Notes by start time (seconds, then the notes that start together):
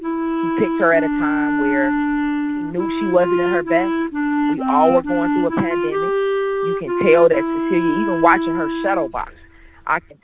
0.00 E4
0.90 D4
2.76 E4
3.18 F4
3.63 E4
4.11 D4
4.56 C4
5.02 D4
5.48 E4
5.68 F4
5.90 G4
6.84 F4
7.29 E4